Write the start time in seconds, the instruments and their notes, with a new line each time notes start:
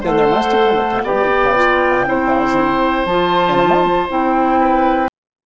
0.00 bassoon A3, clarinet A4, oboe C5, flute F#5
1.03 bassoon B3, clarinet G4, oboe D5, flute G5
1.54 clarinet F4
2.05 bassoon C4, clarinet E4, oboe C5
3.05 bassoon F3, clarinet F4, flute A5
4.08 bassoon C4, clarinet E4, flute G5
4.60 oboe B4